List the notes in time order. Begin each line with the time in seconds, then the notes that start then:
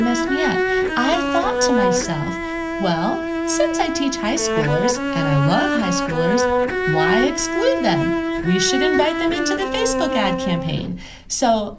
0.00 E4
0.27 F#4
0.88 D#4
1.13 C#4
1.42 B3
2.03 E4
4.36 A3
4.65 B3
4.95 C#4
5.52 D4
5.80 C#4
6.10 B3
6.70 F#4
7.26 E4
8.44 F#4
9.02 E4
9.34 D4
9.60 C4